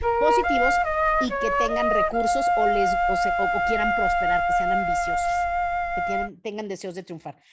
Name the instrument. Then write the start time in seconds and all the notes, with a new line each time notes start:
flute
0.02 A#4
0.43 F5
0.84 D#5
1.29 C#5
1.68 D#5
2.12 F5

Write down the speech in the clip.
positivos y que tengan recursos o, les, o, quieran prosperar, que sean ambiciosos, que tienen, tengan deseos de triunfar.